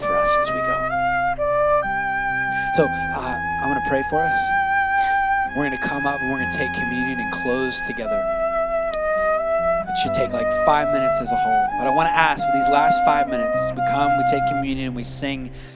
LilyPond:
\new Staff \with { instrumentName = "flute" } { \time 4/4 \tempo 4 = 131 d''4 dis''4 f''4 d''4 | g''2. gis''4~ | gis''4 g''2. | gis''1~ |
gis''4. e''2 dis''8~ | dis''8 e''4 fis''8 e''8 dis''4 e''8~ | e''8 fis''4 gis''4. f''4~ | f''4 dis''4 f''2 | }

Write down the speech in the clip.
for us as we go. So uh, I'm going to pray for us. We're going to come up and we're going to take communion and close together. It should take like five minutes as a whole. But I want to ask for these last five minutes, we come, we take communion, and we sing